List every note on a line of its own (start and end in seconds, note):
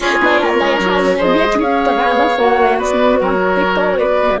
0.00 0.18 C#4
0.00 0.80 F4
0.00 0.41 G#4
0.00 1.19 C#5
0.20 0.40 B3
0.41 0.60 A#3
0.41 1.17 A#4
0.60 0.78 G#3
0.78 1.18 F#3
0.78 1.18 F#4
1.17 1.39 F3
1.17 2.38 G#4
1.17 1.57 C5
1.17 1.60 D#5
1.40 1.59 G#3
1.59 1.99 C#4
1.59 2.78 C#5
1.59 2.39 F5
2.02 2.37 B3
2.37 2.77 A#3
2.37 4.38 F#4
2.37 2.79 F#5
2.78 3.19 B3
2.78 3.18 B4
2.78 3.20 D5
3.20 3.98 F#3
3.20 3.98 A#4
3.20 3.98 C#5
3.98 4.38 B3
3.98 4.38 B4
3.98 4.38 D5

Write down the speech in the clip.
når, jeg, når jeg har noget, jeg virkelig brænder for, og jeg er sådan, mor, det går ikke det her,